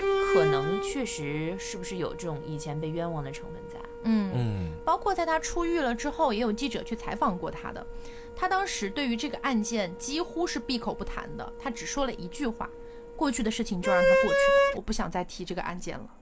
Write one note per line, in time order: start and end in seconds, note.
0.00 0.90 G4
0.90 13.82 A#4
13.83 14.27 C5
14.27 14.73 C#5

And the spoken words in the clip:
可能确实是不是有这种以前被冤枉的成分在？嗯，嗯，包括在他出狱了之后，也有记者去采访过他的。他当时对于这个案件几乎是闭口不谈的，他只说了一句话：“过去的事情就让它过去吧，我不想再提这个案件了。